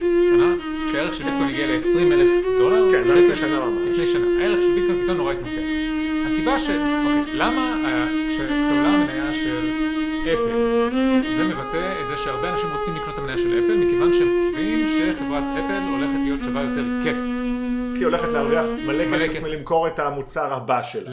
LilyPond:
\new Staff \with { instrumentName = "viola" } { \time 4/4 \tempo 4 = 99 f'4 dis'4 cis'8 dis'8 f'4 | fis'4 f'8 dis'8 f'2~ | f'4 dis'2 d'4 | dis'2 d'4 dis'4~ |
dis'4 ais4 c'8 dis'8 gis'4~ | gis'2 f'2 | dis'4 cis'2 b4~ | b2 ais4 dis'4 | }